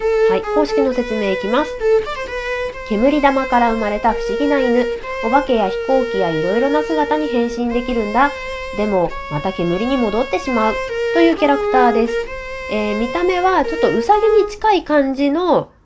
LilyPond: \new Staff \with { instrumentName = "viola" } { \time 4/4 \tempo 4 = 132 a'4 gis'8 a'8 b'2 | a'8 d''16 c''16 b'4 c''2~ | c''4 ais'2 c''4 | ais'1~ |
ais'4 c''2. | cis''2. c''4 | ais'4 gis'4. ais'8 c''4~ | c''2 ais'4 gis'4 | }